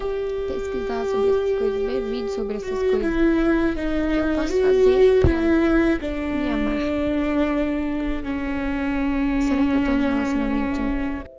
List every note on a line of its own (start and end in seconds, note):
0.00 2.62 G4
2.62 3.00 F#4
3.01 3.75 E4
3.75 4.49 D#4
4.49 5.24 F#4
5.24 5.99 E4
6.00 8.23 D4
8.23 11.23 C#4